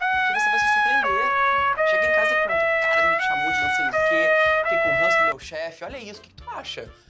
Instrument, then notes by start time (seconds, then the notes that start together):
trumpet
0.00 F#5
0.34 G#5
1.03 C#5
1.76 D#5
2.48 E5
3.19 F#5
3.92 D#5
4.64 E5